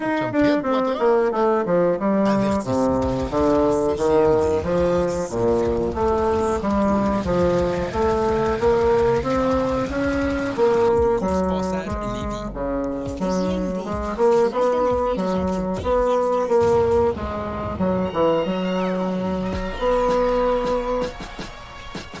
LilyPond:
\new Staff \with { instrumentName = "bassoon" } { \time 4/4 \tempo 4 = 91 dis'8 d'8 c'8 ais8 a8 f8 g4 | c4 d4 dis4 f4 | ais,4 a4 g4 f4 | a4 ais4 c'4 cis'4 |
ais4 fis4 gis4 cis4 | fis4 gis8 ais8 b4 fis4 | b4 ais4 gis4 fis8 e8 | fis2 b2 | }